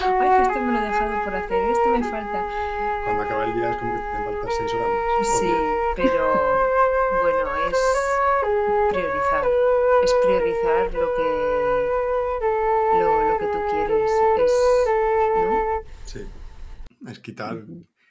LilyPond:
\new Staff \with { instrumentName = "flute" } { \time 4/4 \tempo 4 = 121 fis'4 gis'2 ais'4 | gis'1~ | gis'4 ais'2. | c''2. cis''8 c''8 |
cis''4 gis'4 cis''4 b'4~ | b'4 ais'4 b'2~ | b'4 a'2 gis'4 | a'4 b'4 a'2 | }